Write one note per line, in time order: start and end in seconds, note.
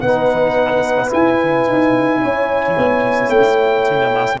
0.00 1.10 B3
0.00 1.08 D#4
0.00 2.20 B4
0.00 1.09 F#5
1.08 4.35 E4
1.08 1.67 E4
1.08 3.30 G#5
1.67 2.21 D#4
2.21 2.75 C#4
2.21 4.37 C#5
2.77 3.28 B3
3.28 4.37 A3
3.28 4.37 G5